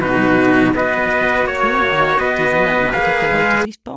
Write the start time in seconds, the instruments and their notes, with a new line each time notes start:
0.00 cello B2 D#4, trumpet F#4 B4
0.73 cello B3 F#4, trumpet B4 D#5
1.45 cello A#3, trumpet C#5
2.18 cello B3, trumpet B4 D#5
2.92 cello A#3 G#4, trumpet F5
3.31 cello G#3